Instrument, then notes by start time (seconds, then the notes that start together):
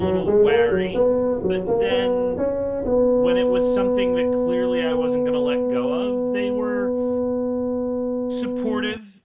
tuba
0.00 F#3
0.26 G#3
0.47 A#3
0.70 F#3
0.94 B3
1.42 F#3
1.67 A#3
1.89 B3
2.37 C#4
2.85 B3